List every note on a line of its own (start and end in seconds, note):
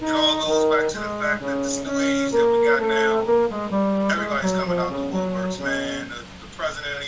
0.00 0.46 D#4
0.46 0.92 D#3
0.93 1.39 G#3
1.39 1.85 C#3
1.85 2.31 C#4
2.31 2.78 A#3
2.78 3.25 A3
3.25 3.49 A#3
3.50 3.70 G#3
3.70 4.15 G3
4.15 4.38 G#3
4.42 4.65 F#3
4.65 4.89 F3
4.89 5.12 C#3
5.12 5.57 F#3
5.57 6.04 C#3